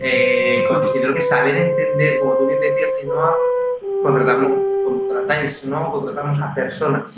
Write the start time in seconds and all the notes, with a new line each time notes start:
0.00 C5
1.12 B4
1.54 C5
3.05 B4
3.81 G4